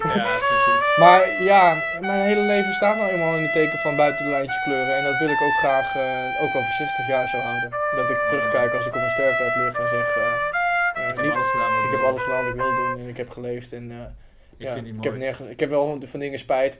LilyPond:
\new Staff \with { instrumentName = "trumpet" } { \time 4/4 \tempo 4 = 148 a'8 b'8 cis''4 d''4 e''4~ | e''4 fis''2 e''4~ | e''2. fis''4~ | fis''4 a''4 g''2~ |
g''2. d''4~ | d''2 e''2 | d''2 f''4 e''8 d''8 | c''2 b'4 c''4 | }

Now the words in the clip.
ja, precies. Maar ja, mijn hele leven staat nou eenmaal in het teken van buiten de lijntjes kleuren. En dat wil ik ook graag, eh, ook over 60 jaar zo houden. Dat ik Mooi, terugkijk als ik op mijn sterfbed lig en zeg... eh, Ik heb niet- alles gedaan wat ik, ik heb alles gedaan wat ik wilde doen en ik heb geleefd. En, eh, Ik ja, vind die ik, heb nergens, ik heb wel van dingen spijt,